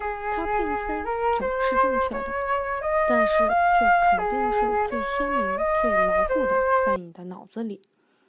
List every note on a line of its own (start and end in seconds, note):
0.00 1.05 G#4
1.05 1.40 A#4
1.40 2.10 C5
2.12 2.81 C#5
2.81 3.48 D#5
3.48 4.18 F5
4.18 4.87 G#4
4.90 5.57 C#5
5.57 6.27 D#5
6.29 6.96 C5